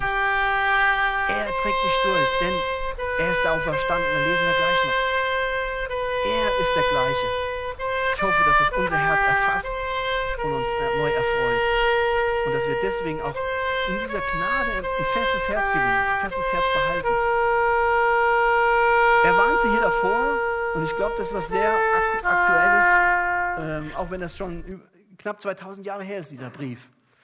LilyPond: \new Staff \with { instrumentName = "oboe" } { \time 4/4 \tempo 4 = 81 g'2 c''2 | b'4 c''2. | b'2~ b'8 c''8 d''8. b'16 | g'4 c''4 ais'2~ |
ais'2 c''4 cis''4 | c''4 g'4 c''4 ais'4~ | ais'1~ | ais'4 a'4 f'2 | }